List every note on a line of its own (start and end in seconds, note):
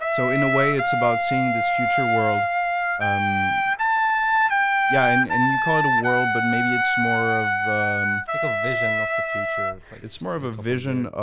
0.00 0.75 E5
0.78 3.00 F5
3.00 3.75 G5
3.78 4.50 A5
4.50 5.25 G5
5.29 6.03 A5
6.03 8.27 F#5
8.27 9.77 E5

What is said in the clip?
So in a way, it's about seeing this future world. Um, yeah, and, and you call it a world, but maybe it's more of um, like a vision of the future. Like it's more of a vision years.